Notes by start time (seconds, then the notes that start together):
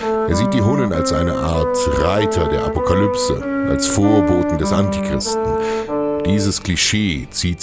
0.00 A3
0.30 G3
0.92 C4
1.51 B3
2.15 A3
2.74 B3
3.38 C#4
4.00 D4
4.60 G3
5.24 A3
5.86 D3